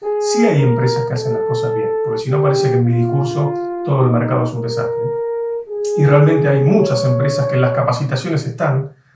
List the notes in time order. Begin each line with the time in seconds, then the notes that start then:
0.02 G#4
0.56 A#4
1.14 A4
2.27 G4
2.82 F4
3.96 D#4
4.54 A#4
5.67 G#4
6.76 C#5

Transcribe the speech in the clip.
Sí hay empresas que hacen las cosas bien, porque si no parece que en mi discurso todo el mercado es un desastre. Y realmente hay muchas empresas que en las capacitaciones están